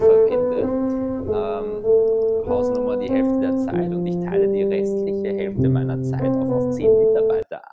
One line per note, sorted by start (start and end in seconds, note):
0.00 0.30 A3
0.30 0.60 B3
0.62 1.24 C4
1.26 1.83 G#3
1.83 2.45 A3
2.47 3.08 B3
3.08 3.70 C4
3.71 4.30 F3
4.30 5.54 G3
5.57 6.19 C3
6.19 6.48 C4
6.48 6.79 B3
6.81 7.43 A3